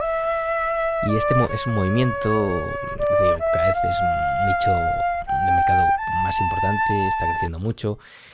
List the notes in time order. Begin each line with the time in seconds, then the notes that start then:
0.00 E5
1.08 D5
1.47 C#5
2.98 D5
3.39 E5
3.74 F5
5.26 G5
5.97 A5